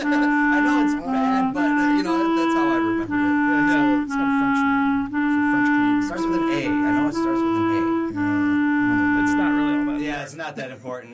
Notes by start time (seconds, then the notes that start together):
0.00 D4
1.02 C4
1.53 D4
2.03 E4
3.06 D4
4.06 C#4
5.09 D4
6.13 E4
6.61 D4
7.11 E4
8.12 D4